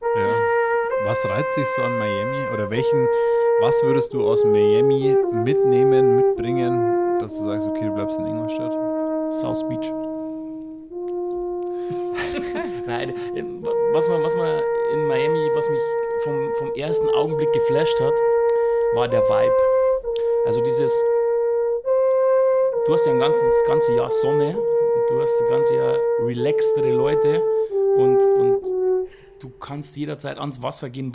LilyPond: \new Staff \with { instrumentName = "horn" } { \time 4/4 \tempo 4 = 66 ais'4 c''2 ais'4~ | ais'8 gis'4 g'16 f'16 g'4 f'4 | dis'1 | f'2. ais'4~ |
ais'2~ ais'8 a'8 ais'4~ | ais'4 c''4 ais'2 | c''4 ais'4. a'8 ais'4~ | ais'4 a'4. g'4 fis'8 | }